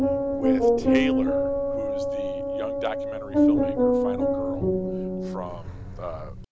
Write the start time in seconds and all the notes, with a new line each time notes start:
0.00 C#4
0.42 C4
0.59 A#3
0.84 C4
1.25 C#4
3.34 D4
3.56 C#4
3.76 B3
4.18 C#4
4.60 F#3